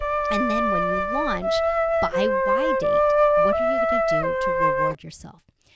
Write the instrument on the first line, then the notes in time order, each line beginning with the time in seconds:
flute
0.00 D5
1.41 E5
2.12 C5
2.81 D5
3.51 E5
4.22 C5